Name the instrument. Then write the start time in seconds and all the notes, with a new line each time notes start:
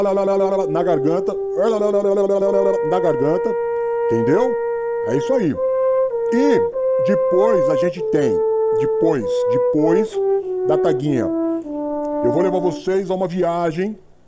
horn
0.00 G4
2.43 A#4
5.53 C5
6.10 A#4
6.72 C5
7.96 A4
9.19 B4
9.77 A4
10.12 G4
10.41 F#4
11.04 E4
11.63 D4